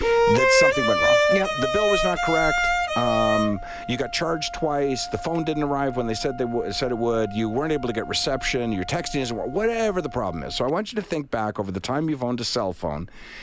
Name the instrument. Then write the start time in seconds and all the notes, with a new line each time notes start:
violin
0.01 A#4
0.37 C5
0.71 D5
1.44 D#5
2.16 F5
2.87 D#5
3.53 F5